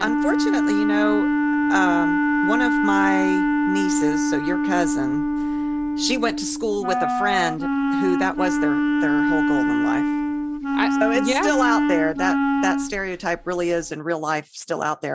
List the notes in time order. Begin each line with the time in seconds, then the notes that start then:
0.00 D4
6.79 B3
7.56 C#4
8.33 D4
10.60 C#4
11.38 D4
12.13 C#4